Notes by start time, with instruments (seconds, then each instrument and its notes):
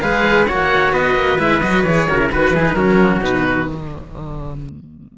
0.00 cello G#3 G#4, trumpet B4, oboe F5
0.46 cello A#3 F#4, trumpet C#5, oboe F#5
0.92 cello B3, trumpet B4, oboe D#5
1.15 cello A#3
1.38 cello G#3 E4, oboe E5
1.60 cello F#3 F#4, oboe D#5
1.83 cello E3 G#4, oboe C#5
2.09 cello C#3 F#4, trumpet A#4
2.18 cello E4
2.31 cello D#3 F#4, oboe B4, trumpet B4
2.50 cello E3 E4, oboe G#4
2.65 cello D#4
2.73 cello F#3 C#4, trumpet F#4, oboe A#4
3.20 cello B2 D#4, oboe B4